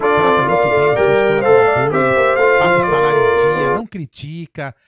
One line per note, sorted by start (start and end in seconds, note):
0.00 0.22 D4
0.00 0.95 F4
0.00 0.47 A4
0.00 0.49 D5
0.22 0.46 C4
0.48 0.70 A#3
0.48 1.40 D5
0.48 0.96 F5
0.70 0.93 A3
0.95 1.44 G3
0.95 1.42 A#4
0.95 1.41 G5
1.40 1.91 A3
1.40 1.90 A4
1.40 1.64 C5
1.40 1.89 F5
1.65 1.88 D5
1.90 2.15 C4
1.90 2.38 G4
1.90 2.87 C5
1.90 2.36 E5
2.16 2.36 A#3
2.36 2.60 A3
2.36 3.81 F4
2.36 2.82 F5
2.63 2.87 F3
2.82 3.09 A#3
2.82 3.56 A#4
2.82 3.78 D5
3.09 3.33 A3
3.34 3.54 A#3
3.54 3.78 B3
3.54 3.80 G#4